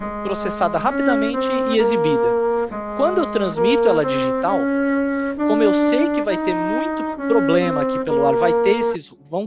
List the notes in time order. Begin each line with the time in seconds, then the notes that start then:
0.00 G#3
0.88 C#4
1.32 C4
1.77 A#3
2.70 G#3
3.55 A#3
4.02 C4
4.45 C#4
5.37 D4
6.28 D#4
7.17 C#4
7.60 C4
8.07 A#3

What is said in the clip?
processada rapidamente e exibida. Quando eu transmito ela digital, como eu sei que vai ter muito problema aqui pelo ar, vai ter esses, vão